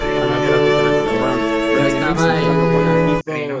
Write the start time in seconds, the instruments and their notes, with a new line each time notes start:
0.00 cello D3, viola F#4, violin A4 D5
1.06 cello A3, viola E4, violin C#5
2.14 cello E3, violin G#4 B4
2.70 viola D4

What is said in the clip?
De, No, creo que quiera colaborar. Bueno, Pero estaba el, el algo. tipo, Sí, ¿no?